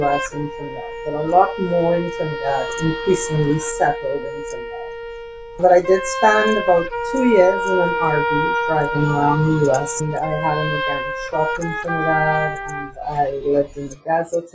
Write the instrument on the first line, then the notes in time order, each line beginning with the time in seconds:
oboe
0.00 C5
0.31 A#4
5.83 C5
6.90 A#4
10.22 C5
11.31 A#4
11.60 G#4
11.86 G4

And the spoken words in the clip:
US and Trinidad, but a lot more in Trinidad, increasingly settled in Trinidad. But I did spend about two years in an RV driving around the US, and I had an organic shop in Trinidad, and I lived in the desert